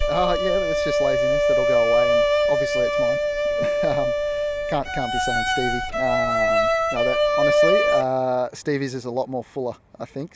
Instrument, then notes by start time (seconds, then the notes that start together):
violin
0.00 D5
4.85 F#5
5.92 E5
6.96 D5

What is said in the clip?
Uh, yeah, but it's just laziness that'll go away, and obviously it's mine. um, can't can't be saying Stevie. Um, no, but honestly, uh, Stevie's is a lot more fuller, I think.